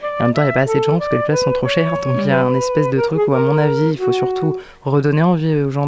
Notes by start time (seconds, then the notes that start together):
0.00 D5
0.33 E5
0.65 A4
0.97 D5
1.29 B4
1.62 C#5
2.28 B4
2.94 A#4
3.13 G#4
3.29 A#4
3.96 F#4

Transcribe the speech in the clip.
et en même temps il y a pas assez de gens parce que les places sont trop chères. Donc il y a Mm. un espèce de truc où à mon avis il faut surtout redonner envie aux gens